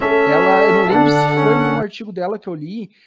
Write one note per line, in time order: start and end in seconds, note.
0.00 0.91 A3
0.00 0.89 C#4
0.00 1.83 A4
0.00 0.89 E5
0.89 1.83 D3
0.89 1.35 D4
0.89 1.82 F#5
1.35 1.82 C#4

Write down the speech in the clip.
Ela, eu não lembro se foi num artigo dela que eu li,